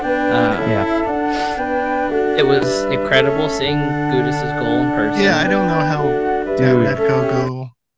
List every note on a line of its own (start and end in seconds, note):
0.00 0.55 B3
0.00 0.51 D4
0.00 0.56 B4
0.00 0.54 G5
0.55 1.06 C#4
0.55 1.04 E4
0.55 1.58 A4
0.55 1.07 E5
1.04 3.09 D4
1.04 1.56 D4
1.04 1.57 F#5
1.56 2.08 B3
1.56 2.09 B4
1.56 2.08 G5
2.08 2.60 A3
2.08 2.58 F#4
2.08 2.60 F#5
2.58 3.11 G3
2.58 3.10 B4
2.58 3.63 E5
3.11 3.63 A3
3.11 3.61 C#4
3.11 5.44 A4
3.61 4.66 D3
3.61 6.95 D4
3.61 5.41 F#5
4.66 5.16 D4
5.16 5.41 C#4
5.41 5.94 B3
5.41 5.93 B4
5.41 5.92 G5
5.92 6.46 A3
5.92 6.44 F#4
5.92 6.43 F#5
6.45 6.96 G3
6.45 6.96 B4
6.45 7.47 E5
6.95 7.48 A3
6.95 7.46 C#4
6.95 7.21 A4
7.21 7.47 G4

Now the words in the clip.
Um, Yeah. It was incredible seeing Gudas's goal in person. Yeah, I don't know how Dude, that Radko goal